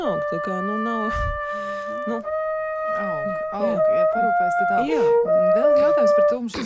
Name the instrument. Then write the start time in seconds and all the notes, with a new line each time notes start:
horn
0.03 D5
2.24 D#5
3.59 D5
3.76 D#5
4.12 F5
4.88 A#4
5.25 D#5
5.62 D5